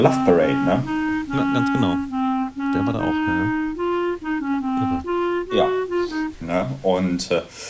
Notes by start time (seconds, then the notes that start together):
0.00 C4
0.38 C#4
0.83 D#4
1.25 C#4
2.07 C4
2.55 C#4
2.95 D#4
3.75 F4
4.21 D#4
4.40 C#4
4.60 C4
5.03 F4
5.46 F#4
5.87 F4
6.07 D#4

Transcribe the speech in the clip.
Love Parade. Ne? Ja, ganz genau. Der war da auch, ja. Irre. Ja. Ne? Und äh,